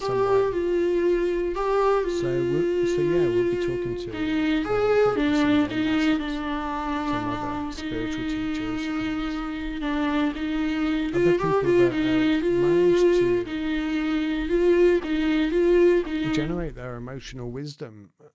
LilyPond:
\new Staff \with { instrumentName = "viola" } { \time 4/4 \tempo 4 = 116 g'4 f'2 g'4 | f'1 | dis'4 gis'4 d'4 dis'4 | d'2. dis'4~ |
dis'2. d'4 | dis'4. f'8 g'8 f'8 dis'4 | f'2 dis'2 | f'4 dis'4 f'4 dis'4 | }